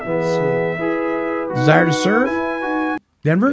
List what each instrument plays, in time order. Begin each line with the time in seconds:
0.00 tuba E3, trombone B3, horn G#4, trumpet E5
0.77 tuba E4, trombone G#4, horn B4
1.49 tuba D#4, trombone F#4, trumpet F#5
2.25 trombone E4, tuba E4, trumpet G#5
2.61 tuba D#4, trombone F#4